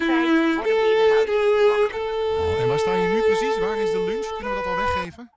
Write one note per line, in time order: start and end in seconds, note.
0.00 0.62 E4
0.64 1.27 A4
1.27 1.90 G#4
1.91 4.42 A4
4.42 5.05 B4